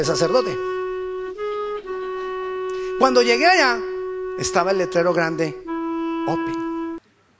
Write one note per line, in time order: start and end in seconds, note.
0.01 1.35 F#4
1.35 1.80 G#4
1.83 5.65 F#4
5.65 6.98 E4